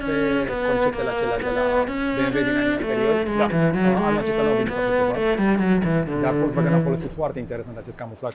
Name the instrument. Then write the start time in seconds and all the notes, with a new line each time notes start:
cello
0.00 C#4
0.48 B3
0.93 A#3
1.42 B3
1.87 C#4
2.33 D4
2.82 A3
3.26 G#3
3.51 E3
3.74 F#3
3.97 G#3
4.20 A3
4.68 B3
5.15 A3
5.37 G3
5.58 F#3
5.84 E3
6.06 D3
6.54 E3